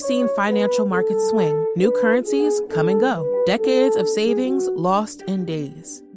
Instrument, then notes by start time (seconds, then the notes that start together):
horn
0.00 C#5
0.47 B4
0.90 A4
1.80 B4
2.23 G#4
2.69 A4
3.14 B4
3.56 A4
4.23 G#4
4.44 F#4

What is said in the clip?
seen financial markets swing, new currencies come and go, decades of savings lost in days